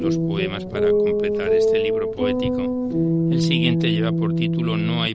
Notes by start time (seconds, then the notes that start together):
0.00 E3
0.36 F#3
0.75 G#3
1.44 A3
2.18 B3
2.90 E3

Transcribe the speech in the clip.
dos poemas para completar este libro poético. El siguiente lleva por título No hay